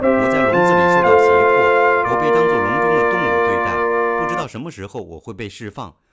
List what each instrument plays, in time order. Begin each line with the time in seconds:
0.00 tuba C4, trombone G4, horn C5, trumpet E5
0.51 tuba F3, trombone F4, trumpet A5
1.03 tuba A3, trumpet F5
2.03 tuba A#3, horn A#4, trumpet D5